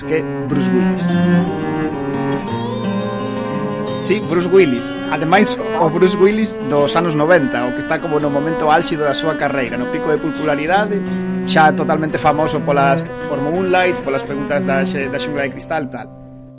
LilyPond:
\new Staff \with { instrumentName = "cello" } { \time 4/4 \tempo 4 = 124 cis4 fis4 f4 dis4 | cis4 gis2.~ | gis4 cis'2 b8 a8 | gis4 a2 d'4~ |
d'8 cis'8 b4 cis'8 d'4 cis'8 | b4 cis'4 fis2~ | fis4 b4 e4 b4 | cis'8 b8 ais8 gis8 fis4 b4 | }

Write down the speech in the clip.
que Bruce Willis. Sí, Bruce Willis. Ademais, o Bruce Willis dos anos 90, o que está como no momento álxido da súa carreira, no pico de popularidade xa totalmente famoso polas por Moonlight, polas preguntas da, da xungla de cristal, tal.